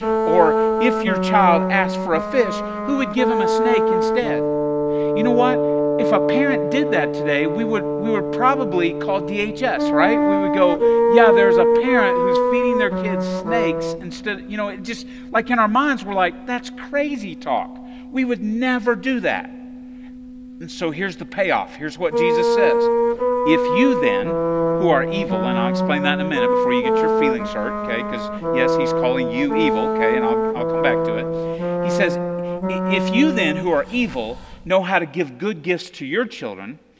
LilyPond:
\new Staff \with { instrumentName = "bassoon" } { \time 4/4 \tempo 4 = 57 a4 fis4 gis4 a4 | d1~ | d4~ d16 d'4 ais4 b8.~ | b16 fis8 e8 b2~ b8.~ |
b1~ | b4 ais4 b4 e4 | fis4 b8 a8 gis4 e4 | a4 e4 f4 fis4 | }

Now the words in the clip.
Or if your child asked for a fish, who would give him a snake instead? You know what? If a parent did that today, we would, we would probably call DHS, right? We would go, yeah, there's a parent who's feeding their kids snakes instead, you know, it just like in our minds, we're like, that's crazy talk. We would never do that. And so here's the payoff. Here's what Jesus says. If you then, who are evil, and I'll explain that in a minute before you get your feelings hurt, okay? Because yes, he's calling you evil, okay? And I'll, I'll come back to it. He says, if you then, who are evil, know how to give good gifts to your children,